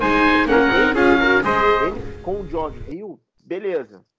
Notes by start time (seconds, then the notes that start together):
0.00 G#3 D#4 C5 G#5
0.45 A#3 C#4 A#4 F#5
0.71 C4 D#4
0.94 C#4 F4 G#4 F5
1.19 F#4 A#4
1.42 G#3 G#4 C5 D#5